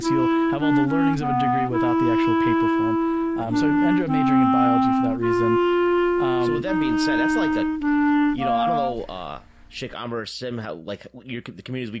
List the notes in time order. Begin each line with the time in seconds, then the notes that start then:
0.00 E4
0.57 D4
0.86 C#4
1.18 B3
1.70 E4
3.49 D4
4.04 C4
5.19 F4
6.63 D#4
7.79 D4
8.35 A#3